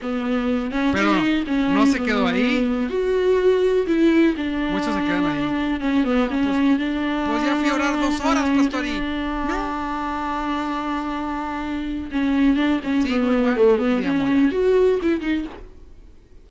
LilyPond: \new Staff \with { instrumentName = "viola" } { \time 4/4 \tempo 4 = 124 b4. cis'8 dis'4 cis'4 | b2 fis'2 | e'4 d'2. | cis'8 b8 cis'4 d'2~ |
d'4 cis'4 d'2~ | d'1~ | d'4 cis'4 d'8 cis'8 b4 | a8 b8 cis'4 fis'4 e'8 dis'8 | }